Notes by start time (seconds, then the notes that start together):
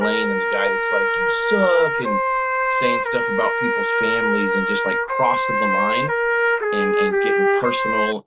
0.00 A#4
2.04 C5
3.05 A#4
5.08 C5
6.08 A#4
6.61 G#4
7.11 G4
7.64 C5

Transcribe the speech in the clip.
lane than the guy that's like, you suck and saying stuff about people's families and just like crossing the line and and getting personal